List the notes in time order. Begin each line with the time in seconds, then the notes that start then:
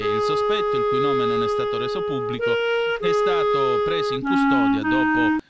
0.00 G#4
2.38 A#4
2.99 G#4
4.21 C#4
4.80 D#4